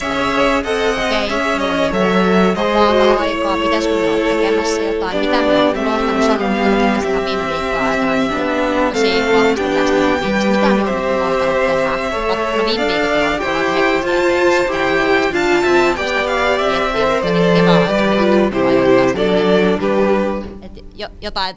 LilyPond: <<
  \new Staff \with { instrumentName = "violin" } { \time 4/4 \tempo 4 = 94 e''4 fis''4 e''8 dis''8 e''4 | dis''4 cis''2. | d''4 e''4 f''4 e''4~ | e''2 f''4 g''4~ |
g''4 e''2. | f''4 g''4 a''4 g''4 | a''4 g''8 f''8 e''4 d''4~ | d''4 c''4 d''4 b'4 | }
  \new Staff \with { instrumentName = "violin" } { \time 4/4 cis''4 dis''4 cis''2 | c''4 cis''4 a'2 | g'1~ | g'2 a'4 g'4 |
b'4 c''2 cis''4 | d''4 c''2. | f''8 e''8 d''4. c''4. | b'4 g'4 a'4 g'4 | }
  \new Staff \with { instrumentName = "viola" } { \time 4/4 gis'4 a'8 gis'4. a'4 | gis'8 fis'8 e'2. | d'4 c'4 b4 c'4~ | c'4 d'4 c'4 d'4 |
g'2. a'4~ | a'4 g'4 f'4 g'4 | f'4 g'4. a'16 ais'16 a'4 | g'8 f'8 e'4 d'2 | }
  \new Staff \with { instrumentName = "cello" } { \time 4/4 cis'4 c'4 cis'4 fis4 | gis4 a2. | b4 a4 g4 c'4~ | c'4 b4 a4 b4 |
g4 c'2 a4 | d'4 e'4 f'4 e'4 | d'8 c'8 b4 c'4 f4 | g4 c4 fis4 g4 | }
>>